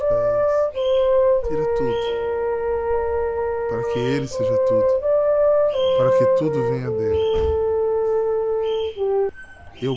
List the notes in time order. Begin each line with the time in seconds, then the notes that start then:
0.00 D5
0.74 C5
1.43 A#4
4.31 C5
5.02 D5
5.73 C5
6.43 A#4
6.84 A4
8.96 G4